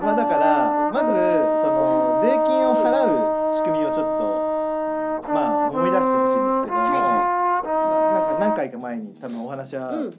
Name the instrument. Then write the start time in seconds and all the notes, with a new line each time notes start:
trombone
0.00 D4
0.94 D#4
5.27 D4
5.72 C4
6.68 F4
7.64 D#4